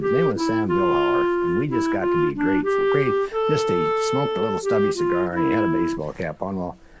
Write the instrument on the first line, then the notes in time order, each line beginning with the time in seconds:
clarinet
0.00 G4
0.35 E4
0.66 F4
1.68 E4
1.98 F4
2.35 D4
2.63 G4
3.31 A4
4.62 G4
4.95 F4
5.33 E4